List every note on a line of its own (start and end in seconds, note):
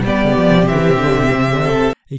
0.00 0.32 G3
0.00 0.64 B3
0.00 1.62 G4
0.00 0.67 D5
0.37 0.68 F3
0.64 0.96 E3
0.64 1.92 C4
0.64 1.93 E5
0.96 1.28 D3
1.31 1.93 C3
1.64 1.93 A4